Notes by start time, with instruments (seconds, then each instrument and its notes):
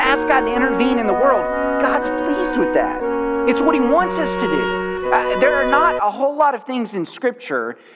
0.00 bassoon A#3, clarinet D#4, oboe F#4, flute C#5
0.51 clarinet C#4
1.00 bassoon B3, clarinet B3, flute D#5
1.50 clarinet C#4
1.99 clarinet D#4, flute C#5
2.50 flute B4
2.99 bassoon A#3, clarinet C#4, flute C#5
3.98 bassoon F#3, clarinet F#4, oboe A#4
5.02 bassoon B3, oboe B4, flute D#5